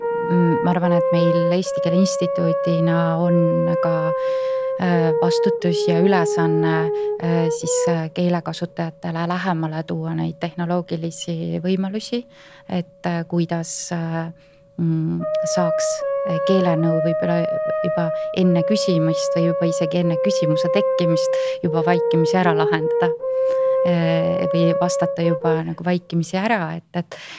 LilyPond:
\new Staff \with { instrumentName = "horn" } { \time 4/4 \tempo 4 = 75 ais'4 c''4 cis''2 | c''2 ais'4 gis'4~ | gis'4 ais'8 b'8 cis''2~ | cis''1~ |
cis''2. dis''4 | cis''4 dis''2 cis''4~ | cis''4 c''2 ais'4 | gis'8 ais'8 c''4 cis''4. c''16 ais'16 | }